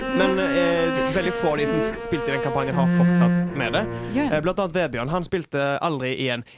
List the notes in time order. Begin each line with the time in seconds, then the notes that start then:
0.00 C4
0.37 C#4
0.75 C4
1.15 A#3
1.55 A3
1.94 A#3
2.71 F3
3.50 A#2